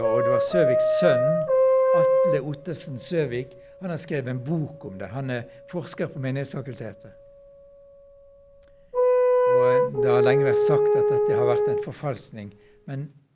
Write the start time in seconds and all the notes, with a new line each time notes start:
0.00 C#5
0.50 D#5
1.47 C5
2.43 C#5
8.93 B4
9.93 G#4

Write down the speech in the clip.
og Oddvar Søviks sønn Atle Ottesen Søvik han har skrevet en bok om det. Han er forsker på Menighetsfakultetet. Og Det har lenge vært sagt at dette har vært en forfalskning. Men